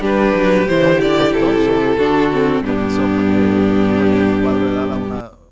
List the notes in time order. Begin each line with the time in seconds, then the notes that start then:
0.00 G3 D4 G4 B4
0.35 F#3
0.67 E3 E4 C5
1.01 D3 D5
1.32 C3 A4
1.97 D3 D4 F#4
2.32 C4
2.61 G2 B3 D4 G4